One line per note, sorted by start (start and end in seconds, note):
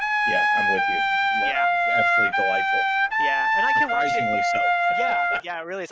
0.00 0.77 G#5
0.77 1.53 G5
1.54 2.31 F5
2.32 3.09 G5
3.10 3.87 A5
3.88 5.40 F5